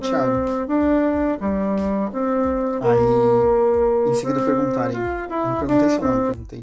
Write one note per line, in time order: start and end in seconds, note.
0.00 0.67 C4
0.67 1.38 D4
1.40 2.10 G3
2.12 2.82 C4
2.82 4.22 A#3
4.22 4.93 C4
4.93 5.28 F4
5.29 5.64 E4
5.67 6.00 D4
6.00 6.34 C4